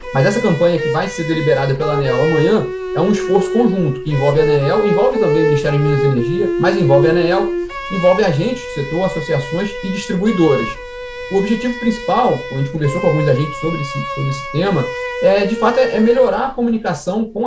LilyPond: \new Staff \with { instrumentName = "viola" } { \time 4/4 \tempo 4 = 117 b'4. ais'8 b'4. gis'8 | ais'4 fis'2. | b'8 a'8 gis'4 a'4 gis'4 | f'2. cis''4 |
b'1 | cis''4 b'2.~ | b'4 c''4 cis''2~ | cis''8 b'4. ais'2 | }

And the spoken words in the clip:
Mas essa campanha que vai ser deliberada pela ANEEL amanhã é um esforço conjunto, que envolve a ANEEL, envolve também o Ministério de Minas e Energia, mas envolve a ANEEL, envolve agentes do setor, associações e distribuidoras. O objetivo principal, a gente conversou com alguns agentes sobre esse, sobre esse tema, é, de fato, é, é melhorar a comunicação com